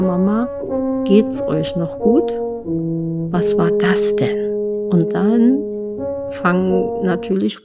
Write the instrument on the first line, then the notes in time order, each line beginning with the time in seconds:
tuba
0.00 C#4
0.68 C4
1.35 C#4
1.99 A#3
2.65 E3
3.34 G#3
5.97 C#4
6.69 A#3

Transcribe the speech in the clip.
Mama, geht's euch noch gut? Was war das denn? Und dann fangen natürlich